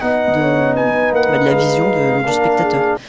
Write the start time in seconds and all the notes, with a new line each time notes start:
0.00 B3 D#4 D#5 F#5
0.40 C#5
0.75 B4 G#5
1.11 A#3 F#5
1.50 G#3 F5
2.25 A#3 D4 A#4
2.60 G#4